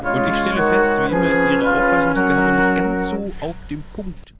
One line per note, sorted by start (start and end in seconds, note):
0.00 0.54 C#3
0.00 1.08 G#3
0.00 0.55 F4
0.00 1.08 C#5
0.55 1.08 D#3
0.55 1.09 F#4
1.08 1.63 F3
1.08 3.24 C#4
1.08 1.63 G#4
1.08 2.14 B4
1.63 2.14 C#3
1.63 2.14 F4
2.14 3.21 F#3
2.14 3.21 F#4
2.14 3.21 A#4